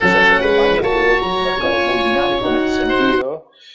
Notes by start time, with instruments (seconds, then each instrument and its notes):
0.00 tuba F#3, horn C#4, oboe A4 F#5
0.41 tuba G#3, oboe B4
0.80 tuba A#3, horn F#4, oboe C#5 A5
1.21 tuba F#3, oboe A#5
1.59 tuba C#4, horn F4, oboe G#5
2.41 tuba D#4, horn F#4, oboe F#5
2.88 oboe C5